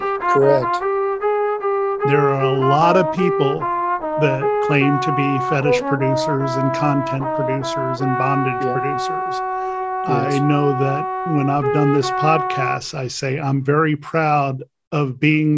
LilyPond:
\new Staff \with { instrumentName = "trombone" } { \time 4/4 \tempo 4 = 150 g'8 f'8 dis'8 f'8 g'4 gis'4 | g'4 gis'4 g'8 f'8 dis'4 | g'4 f'4 dis'4 gis'4 | fis'2 b8 cis'8 dis'4 |
e'2 dis'4 e'4 | fis'1~ | fis'1~ | fis'4 gis'4 fis'2 | }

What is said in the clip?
correct. There are a lot of people that claim to be fetish producers and content producers and bondage Yeah. producers. Yes. I know that when I've done this podcast, I say I'm very proud of being